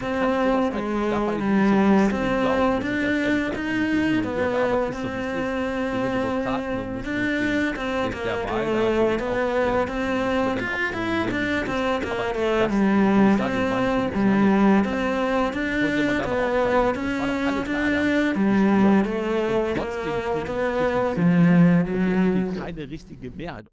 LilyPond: \new Staff \with { instrumentName = "cello" } { \time 4/4 \tempo 4 = 85 c'4 gis4 g4 c'4 | d'4 dis'4 b4 c'4~ | c'2 d'4 c'8 ais8 | a4 b4 c'4 f'8 e'8 |
d'8 c'8 ais8 a8 g4 c'4 | g4 c'4 d'4 b4 | cis'4 d'4 g4 a4 | ais4 b4 f4 fis4 | }